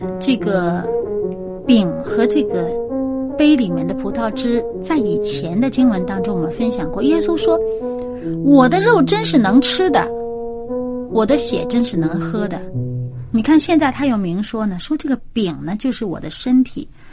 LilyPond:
\new Staff \with { instrumentName = "tuba" } { \time 4/4 \tempo 4 = 146 fis4 f4 ais8 gis8 fis4 | cis'4 gis4 ais4 c'4 | cis'4 c'4 cis'8 c'8 ais8 fis8 | gis4 cis4 cis'8 b8 ais4 |
b4 gis4 a4 b4 | e2. b4 | ais2 b4 fis8 ais8 | b4 e4 fis4 b,4 | }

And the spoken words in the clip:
这个饼和这个杯里面的葡萄汁，在以前的经文当中，我们分享过。耶稣说：“我的肉真是能吃的，我的血真是能喝的。”你看，现在他又明说呢，说这个饼呢，就是我的身体，